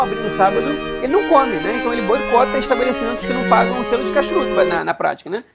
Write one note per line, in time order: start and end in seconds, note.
0.00 1.05 D#3
0.00 1.06 A#3
0.00 1.06 G4
0.00 1.08 D#5
1.05 1.32 D#4
1.05 2.13 D#4
1.05 1.60 A#4
1.12 2.13 G5
1.35 1.61 D4
1.60 1.86 C4
1.60 2.67 C5
1.86 2.12 A#3
2.12 2.64 G#3
2.12 3.19 G#4
2.12 2.40 G#5
2.41 2.67 F#5
2.64 3.17 C#4
2.64 4.26 C#5
2.64 2.92 F5
2.92 3.19 D#5
3.20 3.74 F#3
3.20 3.73 A#4
3.20 3.72 F#5
3.72 4.79 G#3
3.72 3.99 G#4
3.72 4.78 D#5
3.99 4.12 F#4
4.14 4.27 F4
4.26 4.79 F#4
4.26 4.79 C5